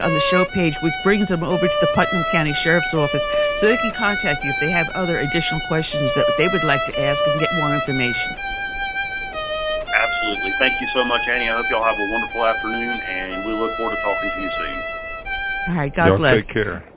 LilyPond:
\new Staff \with { instrumentName = "violin" } { \time 4/4 \tempo 4 = 122 cis''4 fis''2 d''4 | e''4 fis''4 d''4. e''8 | fis''4 g''4 fis''2 | d''4 e''4 d''4 e''4 |
fis''4 g''2 dis''4 | f''4 g''4 gis''4 g''4 | gis''4 g''2 e''4~ | e''2. g''4 | }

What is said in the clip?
on the show page, which brings them over to the Putnam County Sheriff's Office, so they can contact you if they have other additional questions that they would like to ask and get more information. Absolutely. Thank you so much, Annie. I hope y'all have a wonderful afternoon, and we look forward to talking to you soon. All right. God Y'all bless. take care.